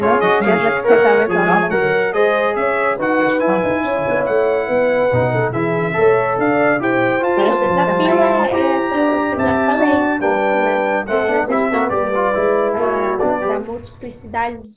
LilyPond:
<<
  \new Staff \with { instrumentName = "trumpet" } { \time 4/4 \tempo 4 = 141 cis''8 dis''8 f''4 fis''4 gis''4 | fis''4 dis''4 e''4 fis''4 | gis''2 fis''2~ | fis''4 e''2 f''4 |
g''4 a''2. | ais''2 a''2 | g''2 fis''4 e''4 | d''2 cis''4 d''4 | }
  \new Staff \with { instrumentName = "horn" } { \time 4/4 gis'4 cis''2.~ | cis''4 c''4 cis''4 b'4~ | b'4 cis''2 b'4~ | b'8 a'8 gis'4 cis''4 d''4 |
c''1~ | c''4 d''4 e''4 d''4 | b'2 a'4 g'8 a'8 | b'2 fis'4. b'8 | }
  \new Staff \with { instrumentName = "trombone" } { \time 4/4 f'8 fis'8 gis'4 ais'4 gis'4 | ais'4 gis'2 fis'4 | e'1 | dis'4 e'4 a'2 |
g'4 f'2. | g'2. fis'4 | d'2 c'8 d'8 e'8 fis'8 | g'8 f'8 e'2 d'8 g'8 | }
  \new Staff \with { instrumentName = "tuba" } { \time 4/4 cis'2 ais4 f4 | fis4 gis4 cis'4 dis'4 | e'8 dis'8 cis'8 b8 a4 b4 | b,4 e4 a4 d'4 |
e'4 f'4 f4 f'4 | e'4 d'4 c'4 d'4 | g2 a8 b8 c'4 | g4 gis4 ais4 b4 | }
>>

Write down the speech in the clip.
não queres acrescentar mais algo? Não sei se queres falar da questão da da sociocracia, das decisões. Né? Sim, o desafio é, é essa, o que eu já falei um pouco, né? É a gestão uh, da multiplicidade